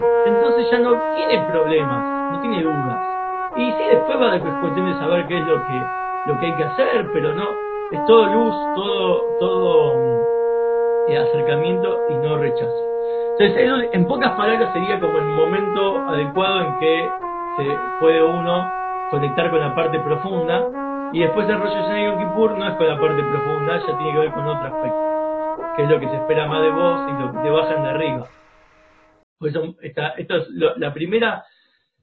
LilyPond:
\new Staff \with { instrumentName = "trombone" } { \time 4/4 \tempo 4 = 68 ais4 dis'4 cis'4 fis'4 | dis'4 cis'4 fis'2 | gis'4 d'4 ais2~ | ais1 |
fis'4 gis'4 cis'8 fis'4 f'8 | fis'2. b8 cis'8 | dis'2 gis'4 fis'8 e'8 | dis'4 e'8 dis'8 cis'4 dis'4 | }